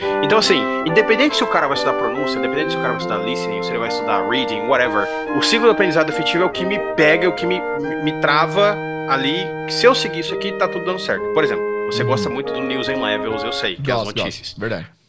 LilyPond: <<
  \new Staff \with { instrumentName = "trumpet" } { \time 4/4 \tempo 4 = 140 b'4 e''4 d''4 c''4 | d''4 e''8 f''8 g''4 f''4~ | f''2.~ f''16 g''8.~ | g''16 gis''4 g''4 f''4 dis''8.~ |
dis''16 f''2 g''4.~ g''16~ | g''1 | dis''2 c''2~ | c''4 dis''2 f''4 | }
  \new Staff \with { instrumentName = "horn" } { \time 4/4 g'2. a'4 | g'2. a'4~ | a'4 ais'2.~ | ais'2~ ais'8. gis'8 g'8.~ |
g'16 c''4 ais'2~ ais'8.~ | ais'1~ | ais'2 gis'2~ | gis'1 | }
  \new Staff \with { instrumentName = "trombone" } { \time 4/4 d'4 c'4 d'4 e'4 | d'4 c'2.~ | c'4 d'2~ d'16 dis'8.~ | dis'16 f'4 dis'4 d'4 dis'8.~ |
dis'4~ dis'16 d'4 dis'4.~ dis'16~ | dis'1~ | dis'1~ | dis'4 cis'4 dis'4 cis'4 | }
  \new Staff \with { instrumentName = "tuba" } { \time 4/4 g4 c'4 b4 a4 | b4 c'4 e4 f4~ | f4 ais2~ ais16 dis'8.~ | dis'16 d'4 dis'4 ais4 c'8 ais16~ |
ais16 gis4 ais4 dis4.~ dis16~ | dis1 | g2 gis2~ | gis4 ais4 c'4 cis'4 | }
>>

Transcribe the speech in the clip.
Então, assim, independente se o cara vai estudar pronúncia, independente se o cara vai estudar listening, se ele vai estudar reading, whatever, o ciclo do aprendizado efetivo é o que me pega, é o que me, me trava ali. Se eu seguir isso aqui, tá tudo dando certo. Por exemplo, você uhum. gosta muito do News and Levels, eu sei, que gosto, é as notícias. Gosto. Verdade.